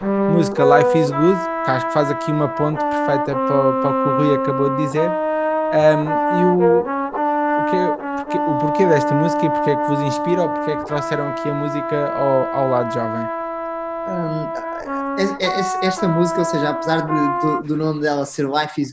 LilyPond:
\new Staff \with { instrumentName = "trombone" } { \time 4/4 \tempo 4 = 109 g4 b4 e'2~ | e'4 d'4 c'2~ | c'4 dis'2 d'4 | ais8 cis'8 d'4. cis'8 d'4~ |
d'2.~ d'8. e'16~ | e'1~ | e'2. cis'4 | fis'4 e'2 f'4 | }